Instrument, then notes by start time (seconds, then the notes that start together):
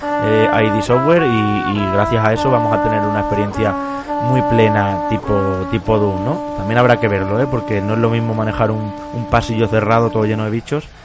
trombone
0.01 D4
0.88 E4
1.17 F#4
1.75 E4
2.34 D4
3.53 C#4
4.05 D4
5.24 C#4
5.83 D4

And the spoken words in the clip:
eh, ID Software y, gracias a eso vamos a tener una experiencia muy plena tipo tipo Doom, ¿no? También habrá que verlo, ¿eh? Porque no es lo mismo manejar un, un pasillo cerrado todo lleno de bichos